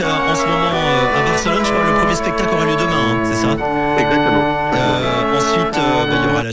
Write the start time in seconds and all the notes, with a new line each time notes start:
0.00 A#3 C#4 C#5 F#5
0.38 E5
0.71 B3 F#4 B4 D5
1.10 A3
1.43 G#3 E4 E5
1.62 D5
2.14 A3 A4 C#5
2.89 A2
3.56 D3 D4 F#5
5.01 A3 C#4 E5
5.71 D3 D4 F#5
6.10 C#4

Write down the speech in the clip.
en ce moment à Barcelone, je crois. Le premier spectacle aura lieu demain, hein, c'est ça? Exactement. Ensuite, bah, il y aura la